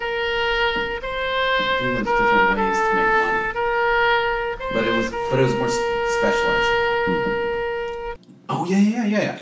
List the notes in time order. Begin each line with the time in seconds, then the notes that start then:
0.00 A#4
1.02 C5
2.05 A#4
2.56 A4
3.54 A#4
4.59 C5
5.11 A#4